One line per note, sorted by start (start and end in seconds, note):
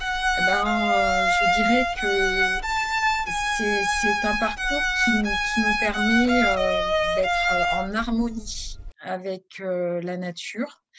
0.00 0.65 F#5
0.65 1.96 F5
1.96 2.62 F#5
2.62 3.26 A5
3.26 4.56 G#5
4.56 5.22 F#5
5.24 5.90 G#5
5.93 6.26 F#5
6.28 6.56 F5
6.56 7.22 D#5
7.22 7.88 F5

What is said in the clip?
eh ben, euh, je dirais que c'est un parcours qui, qui nous permet euh, d'être en harmonie avec euh, la nature.